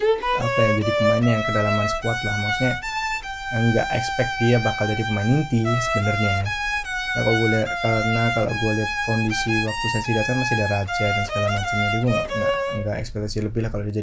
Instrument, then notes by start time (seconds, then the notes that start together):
violin
0.00 A4
0.21 B4
0.40 C#5
0.81 D5
1.22 E5
2.01 F#5
2.82 A5
3.22 G5
5.64 E5
6.02 F5
6.45 G#5
6.84 F#5
7.65 F5
8.48 G#5
9.29 G5
9.48 G#5
9.67 A#5
10.04 G#5
10.87 F5
11.29 D#5
11.49 F5
11.57 F#5
11.64 F5
12.07 D#5
12.28 C#5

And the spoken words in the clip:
apa ya jadi pemain yang kedalaman squad lah. Maksudnya nggak expect dia bakal jadi pemain inti sebenarnya karena kalau gue lihat karena kalau gue lihat kondisi waktu sesi datang masih ada raja dan segala macamnya jadi gue nggak nggak nggak ekspektasi lebih lah kalau dia